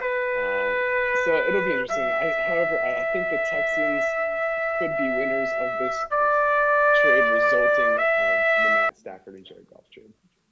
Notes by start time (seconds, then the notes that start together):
0.00 B4
1.88 E5
6.10 D5
7.98 E5